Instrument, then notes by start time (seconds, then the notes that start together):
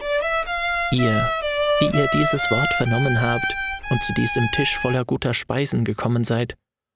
violin
0.00 D5
0.21 E5
0.46 F5
0.98 E5
1.42 D5
1.92 E5
2.36 F5
2.85 G5
3.83 G#5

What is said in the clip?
Ihr, die ihr dieses Wort vernommen habt und zu diesem Tisch voller guter Speisen gekommen seid